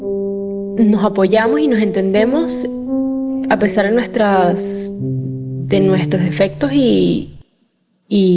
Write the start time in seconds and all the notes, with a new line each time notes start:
0.00 G3
1.40 A3
2.15 B3
2.86 C4
3.58 F#3
4.29 G3
4.99 C3
5.70 D3